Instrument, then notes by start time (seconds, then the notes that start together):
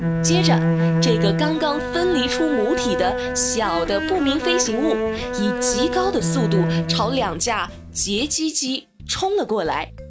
cello
0.00 E3
1.54 B3
3.61 E4
3.89 D#4
4.18 C#4
4.39 B3
4.67 A3
5.18 B3
6.19 E3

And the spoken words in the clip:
接着，这个刚刚分离出母体的小的不明飞行物，以极高的速度朝两架截击机冲了过来。